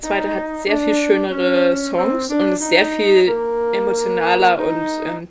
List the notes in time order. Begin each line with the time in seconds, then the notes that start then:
0.03 D#4
0.67 D4
1.29 C#4
1.96 C4
2.28 D4
2.59 D#4
3.25 A#3
4.57 D#4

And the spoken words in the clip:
zweite hat sehr viel schönere Songs und ist sehr viel emotionaler und ähm,